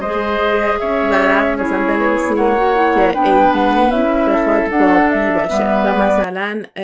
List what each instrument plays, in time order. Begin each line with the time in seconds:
0.00 bassoon G#3, clarinet G#4, oboe C5, flute D#5
0.79 bassoon C#4, oboe C#5, flute E5
1.57 clarinet E4, oboe G#4, flute C#5
1.97 bassoon B3
2.35 bassoon A#3, oboe C#5, flute F#5
2.56 clarinet F#4
2.75 clarinet E4
3.13 bassoon B3, clarinet D4, oboe B4, flute G5
3.54 flute F#5
3.89 bassoon C#4, clarinet E4, flute E5
4.32 oboe A4
4.70 bassoon D4, clarinet D4, flute F#5
5.10 flute E5
5.48 bassoon G3, clarinet B3, oboe B4
5.88 flute D5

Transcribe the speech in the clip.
می‌تونین روی ورق مثلا بنویسین که AB بخواد با B باشه. و مثلا